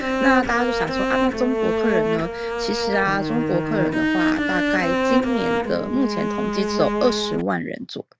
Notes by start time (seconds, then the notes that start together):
0.00 C4
0.46 A#3
0.87 C4
1.32 A3
2.20 A#3
3.06 D#3
3.92 D#4
4.36 D4
4.79 C4
5.23 A#3
5.64 G#3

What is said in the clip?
那大家就想说啊，那中国客人呢？其实啊，中国客人的话，大概今年的目前统计只有二十万人左右。